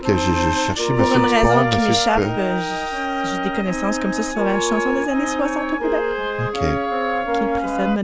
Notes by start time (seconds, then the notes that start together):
0.00 C4 D#4 C5 A5
0.75 A#3 F4 D5 A#5
1.48 A#4 F5
2.19 D#4 D#5 G5
2.91 C#4
3.63 C4 D#4 G#5
4.34 A#3 F4 C#5
5.06 C4 D#4 D#5
5.44 C#5
5.78 A#3 G#4 C5
6.17 G#3
6.52 C#4 C#5 F5
6.89 C4
7.23 A#3 C#4
7.62 G#3 B4